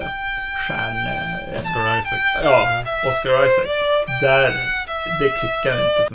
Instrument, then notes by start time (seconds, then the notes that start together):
violin
0.00 G5
1.64 A5
2.05 G5
2.42 F5
2.85 E5
3.27 C5
3.64 D5
4.07 G5
4.46 F#5
4.87 E5
5.70 D5